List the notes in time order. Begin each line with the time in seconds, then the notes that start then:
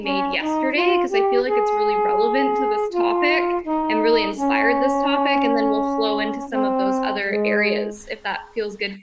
0.00 C#4
0.38 D#4
0.73 F4
1.07 G4
1.45 G#4
2.89 F4
3.62 D#4
4.33 C#4
6.48 C4
7.23 G#3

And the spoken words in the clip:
made yesterday because I feel like it's really relevant to this topic and really inspired this topic. And then we'll flow into some of those other areas. If that feels good